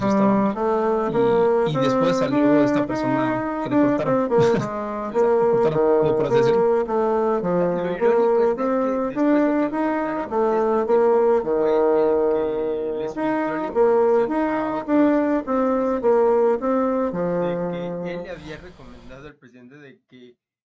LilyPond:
\new Staff \with { instrumentName = "bassoon" } { \time 4/4 \tempo 4 = 105 g4 a4 ais4 c'4 | d'4 dis'4. d'8 c'8 ais8 | gis4 ais4 dis4 ais4 | a4 f4 ais4 c'4 |
d'4 dis'4 a4 ais4 | dis2. dis'4 | ais4 dis'4 d'4 c'4 | ais4 c'4 f2 | }